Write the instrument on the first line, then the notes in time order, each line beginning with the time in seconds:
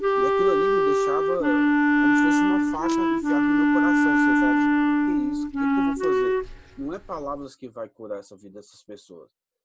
clarinet
0.00 G4
1.39 D4
2.78 E4
3.21 D4
5.51 C#4
5.96 F#4